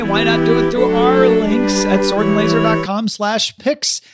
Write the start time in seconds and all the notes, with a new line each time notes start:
0.00 E3 B3 E4
0.06 G4
0.72 F#3 A3 D4 A4
1.46 G3 B4
2.14 E3 E4 C#5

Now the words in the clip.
Why not do it through our links at swordandlaser.com slash picks?